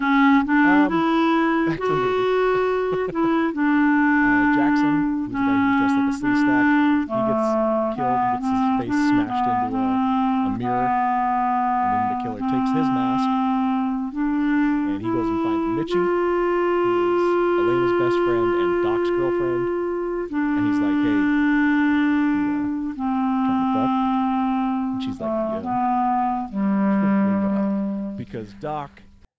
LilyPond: \new Staff \with { instrumentName = "clarinet" } { \time 4/4 \tempo 4 = 68 cis'8 d'8 e'4 fis'4. e'8 | d'2 cis'4 d'4 | a4 b8 c'8 d'8 b8 c'4 | b2 c'2 |
d'4 e'4 f'2~ | f'2. d'4~ | d'2 c'2~ | c'8 a8 b4 g2 | }